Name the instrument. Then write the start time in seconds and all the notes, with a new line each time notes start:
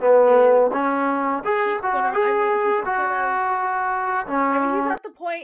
trombone
0.00 B3
0.72 C#4
1.44 G#4
1.82 F#4
2.13 G#4
2.85 F#4
4.26 C#4